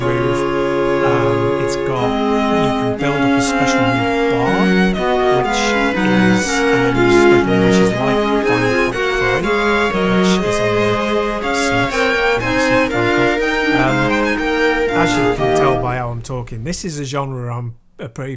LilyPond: <<
  \new Staff \with { instrumentName = "violin" } { \time 4/4 \tempo 4 = 121 cis''1 | dis''2 f''2~ | f''4 fis''4 dis''4 f''4 | fis''2 f''4 dis''4~ |
dis''4 gis''4 fis''4 f''4 | dis''2. f''4 | g''4 gis''4 f''4 g''4 | f''8 g''16 gis''16 g''4 f''4 dis''4 | }
  \new Staff \with { instrumentName = "viola" } { \time 4/4 gis'1~ | gis'1 | ais'2 fis'4 b'4~ | b'4 ais'4 f'4 ais'4 |
gis'2 ais'8 c''8 cis''4~ | cis''4 c''2 cis''4~ | cis''4 c''4 ais'2 | c''4 ais'4. gis'8 g'4 | }
  \new Staff \with { instrumentName = "clarinet" } { \time 4/4 f'1 | c'2 cis'2~ | cis'2 b4. cis'8 | dis'4 cis'2. |
c'8 cis'8 dis'8 f'8 fis'4 gis'4 | ais'4 gis'2. | ais'4 dis'4 f'4 dis'8 d'8 | dis'2 d'4 ais4 | }
  \new Staff \with { instrumentName = "cello" } { \time 4/4 cis1 | gis2 cis'4 c'4 | ais4 fis4 b8 ais8 gis4 | fis4 ais4 gis4 fis4 |
gis4 c'4 ais4 gis4 | fis4 gis2 cis'4 | c'8 ais8 c'4 d'4 dis'4 | gis4 ais4 ais,4 dis4 | }
>>